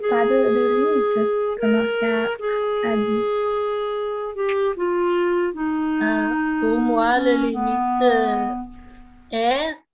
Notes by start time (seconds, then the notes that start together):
0.00 G#4
1.57 A#4
2.39 G#4
4.35 G4
4.76 F4
5.53 D#4
7.11 C#4
7.50 B3